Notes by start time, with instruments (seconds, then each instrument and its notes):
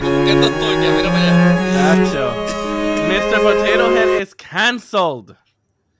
0.00 cello C#3, viola F4, violin C#5 G#5
0.51 cello D#3, viola F#4
1.04 cello F3, viola G#4
1.58 cello F#3
2.08 cello G#3, violin D#5
2.64 viola D#4
3.14 viola G#4, violin C5
3.68 viola F#4